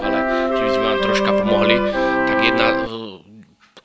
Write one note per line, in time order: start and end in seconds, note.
0.00 0.96 C4
0.00 0.24 E4
0.00 0.48 G4
0.00 0.97 E5
0.27 0.49 F4
0.49 1.44 G4
0.49 1.45 C5
0.98 1.92 G3
0.98 1.93 D5
1.44 1.91 F4
1.44 1.91 B4
1.91 2.87 C3
1.91 2.86 E4
1.91 2.86 G4
1.91 2.87 C5